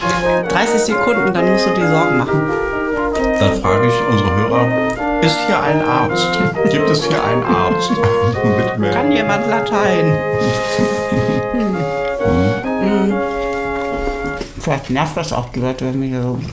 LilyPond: <<
  \new Staff \with { instrumentName = "trumpet" } { \time 4/4 \tempo 4 = 133 gis''4 fis''4 f''4 dis''4 | f''4 ais'2 dis''4 | d''2 dis''4 f''4~ | f''8 g''4 f''4 dis''4 cis''8~ |
cis''8 c''4 cis''4 dis''4 f''8~ | f''4. dis''2~ dis''8~ | dis''2 f''4 fis''4 | gis''8 fis''8 f''2. | }
  \new Staff \with { instrumentName = "horn" } { \time 4/4 cis''8 c''8 ais'4 gis'8 ais'8 c''4 | f'4 g'8 a'8 ais'4. a'8 | ais'2~ ais'8 a'8 ais'4~ | ais'2 a'8 ais'4 f'8 |
g'8 a'4 ais'4 c''4 cis''8~ | cis''4. c''2~ c''8~ | c''2 cis''2 | gis'1 | }
  \new Staff \with { instrumentName = "trombone" } { \time 4/4 f'8 dis'8 cis'8 dis'8 f'8 fis'8 gis'4~ | gis'4 g'4. f'8 dis'4 | f'2 dis'4 d'4~ | d'8 dis'8 d'8 c'4 ais8 c'8 cis'8 |
dis'8 f'2 fis'4 gis'8~ | gis'1~ | gis'2. cis'4 | dis'4 cis'2. | }
  \new Staff \with { instrumentName = "tuba" } { \time 4/4 f4 ais4 cis'4 c'4 | d'4 dis'8 f'8 dis'8 d'8 c'4 | ais2 c'4 d'8 ais8~ | ais8 dis4 f4 g8 a8 ais8~ |
ais8 f4 ais4 gis8 fis8 f8 | dis8 cis4 gis2~ gis8~ | gis2 cis'4 ais4 | c'4 cis'2. | }
>>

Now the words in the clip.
30 Sekunden, dann musst du dir Sorgen machen. Dann frage ich unsere Hörer, ist hier ein Arzt? Gibt es hier einen Arzt? Bitte melden. Kann jemand Latein? Hm. Hm. Vielleicht nervt das auch die Leute, wenn wir hier so.